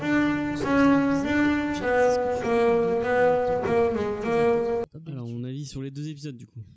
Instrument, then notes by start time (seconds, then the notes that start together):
double bass
0.00 D4
0.63 C#4
1.23 D4
1.81 B3
2.42 A#3
3.02 B3
3.66 A#3
3.94 G#3
4.23 A#3